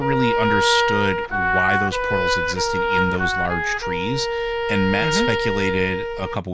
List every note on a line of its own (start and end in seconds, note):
0.00 1.28 A#4
1.29 1.91 F#4
1.91 2.55 B4
2.55 3.18 A#4
3.18 3.48 F#4
3.48 3.80 G#4
3.81 6.36 A#4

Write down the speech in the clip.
really understood why those portals existed in those large trees. And Matt Mhm. speculated a couple